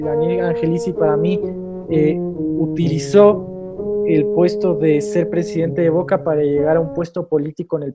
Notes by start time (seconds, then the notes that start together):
0.01 A#3
0.95 G#3
1.41 F#3
1.89 F3
2.34 D#3
2.82 C#3
3.30 F#3
3.78 G#3
5.62 C#3
6.56 C#4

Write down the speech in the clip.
Daniel Angelici para mí eh, utilizó el puesto de ser presidente de Boca para llegar a un puesto político en el